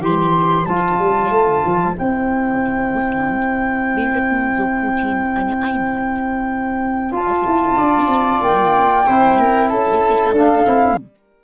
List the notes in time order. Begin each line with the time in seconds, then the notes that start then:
0.00 E3 G4 C5 C6
0.65 F3 F4 A5
0.98 G3
1.30 A3
1.64 F3
1.94 C4 E4 G5
7.11 F4 A5
7.46 E4
7.76 D4 D5
8.07 C4
8.41 A#3 G5
9.06 C4 E4 C5
9.38 A#4
9.68 C#4 A4 A5
10.32 D4 F5
10.65 C4 E4